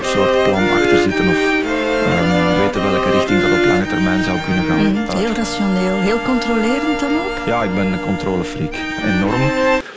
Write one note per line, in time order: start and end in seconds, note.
0.00 0.54 C4
0.00 0.57 G4
0.00 0.55 C5
0.00 0.53 D#5
0.53 1.09 D4
0.53 1.11 F4
0.53 0.80 A#4
0.53 1.07 F5
0.80 1.07 G#4
1.09 1.62 D#4
1.09 2.17 D#4
1.09 1.65 G4
1.09 1.63 G5
1.62 2.16 A3
1.62 2.17 C5
1.62 2.72 F5
2.17 2.74 B3
2.17 2.71 D4
2.17 2.72 D5
2.73 3.27 C4
2.73 3.27 G4
2.73 3.57 C5
2.73 3.27 D#5
3.27 3.81 D4
3.27 3.82 F4
3.27 3.81 F5
3.57 9.28 A#4
3.83 4.92 D#4
3.83 4.37 D#4
3.83 4.93 G5
4.37 4.92 D#3
4.92 8.74 A#3
4.92 8.73 D4
4.92 8.70 F5
8.70 9.81 D#4
8.70 9.00 D#4
8.70 9.25 G5
9.00 9.27 D4
9.28 9.81 C4
9.28 9.81 C5
9.28 9.81 A5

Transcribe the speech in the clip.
soort plan achter zitten of weten welke richting dat op lange termijn zou kunnen gaan. Mm, heel rationeel, heel controlerend dan ook? Ja, ik ben een controlefreak. Enorm.